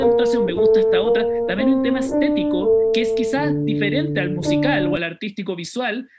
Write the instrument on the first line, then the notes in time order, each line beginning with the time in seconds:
tuba
0.00 A#3
0.55 A3
1.04 A#3
1.57 C4
2.11 D4
2.61 A3
3.37 D3
4.44 D4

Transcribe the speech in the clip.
demostración, me gusta esta otra. También hay un tema estético que es quizás diferente al musical o al artístico visual,